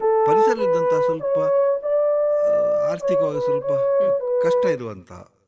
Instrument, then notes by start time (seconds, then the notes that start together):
horn
0.00 A4
0.57 B4
1.19 C#5
1.82 D5
3.00 C#5
3.32 B4
3.61 C#5
4.20 B4